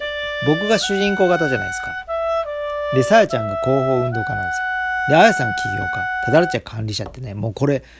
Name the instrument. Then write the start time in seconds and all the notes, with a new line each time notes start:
clarinet
0.00 D5
0.80 F#5
2.07 E5
2.44 D5
3.28 E5
4.11 F#5